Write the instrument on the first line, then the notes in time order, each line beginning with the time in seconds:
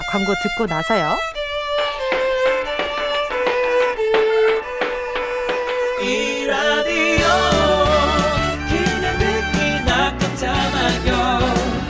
violin
0.00 F5
0.67 E5
1.34 D5
1.98 C5
2.65 D5
3.30 B4
3.96 A4
4.62 B4
6.58 D5
7.91 E5
8.59 G5